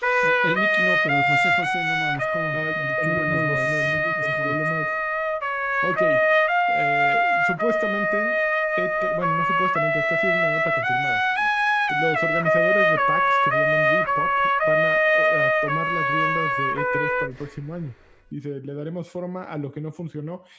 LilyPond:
\new Staff \with { instrumentName = "trumpet" } { \time 4/4 \tempo 4 = 111 b'4 dis''4 f''4 fis''4 | dis''1~ | dis''2 cis''4 dis''4 | f''2 dis''2~ |
dis''4 cis''4 e''2 | fis''4 gis''4 fis''8 e''8 dis''4 | cis''4 dis''4 cis''4 dis''4~ | dis''4 cis''2 b'4 | }